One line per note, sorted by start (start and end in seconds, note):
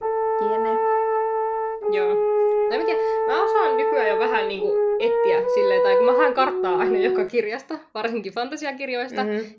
0.01 1.81 A4
1.81 2.71 G#4
2.71 4.53 A4
4.57 5.00 G#4
5.00 5.43 A#4
5.43 6.34 B4
6.38 7.29 F#4